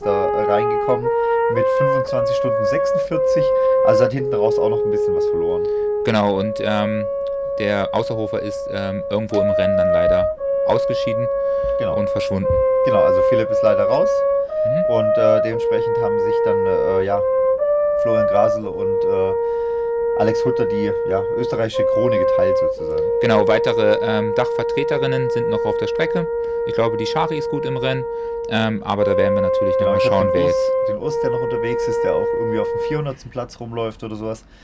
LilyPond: \new Staff \with { instrumentName = "horn" } { \time 4/4 \tempo 4 = 58 gis'4 ais'8 c''8 cis''4 c''4 | gis'2 cis''2~ | cis''4 dis''4 cis''2 | c''4 cis''4 dis''4 ais'4~ |
ais'8 c''8 d''4 ais'2~ | ais'4 c''4 ais'2~ | ais'1 | c''2 ais'2 | }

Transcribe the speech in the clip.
reingekommen mit 25 Stunden 46. Also hat hinten raus auch noch ein bisschen was verloren. Genau, und ähm, der Außerhofer ist ähm, irgendwo im Rennen dann leider ausgeschieden Genau. und verschwunden. Genau, also Philipp ist leider raus. Mhm. Und äh, dementsprechend haben sich dann äh, ja, Florian Grasel und äh, Alex Hutter die ja, österreichische Krone geteilt sozusagen. Genau, weitere ähm, Dachvertreterinnen sind noch auf der Strecke. Ich glaube, die Schari ist gut im Rennen, ähm, aber da werden wir natürlich Genau, nochmal schauen, wer jetzt. den Urs, der noch unterwegs ist, der auch irgendwie auf dem 400. Platz rumläuft oder sowas.